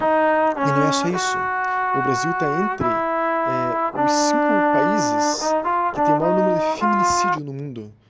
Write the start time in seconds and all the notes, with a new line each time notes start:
0.00 D#4
0.56 C#4
1.13 F#4
2.80 E4
3.96 D4
5.40 D#4
5.64 F4
5.96 D4
6.20 D#4
6.81 F4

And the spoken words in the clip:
E não é só isso. O Brasil está entre é, os cinco países que tem o maior número de feminicídio no mundo,